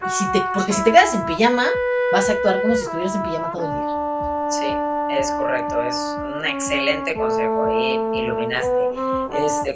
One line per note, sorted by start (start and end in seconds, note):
0.01 0.69 F#4
0.69 1.41 E4
1.44 2.85 B4
2.85 3.57 E4
3.58 6.43 D4
6.43 7.13 C#4
7.13 8.56 A3
8.58 8.94 B3
8.94 9.29 C4
9.31 9.67 D4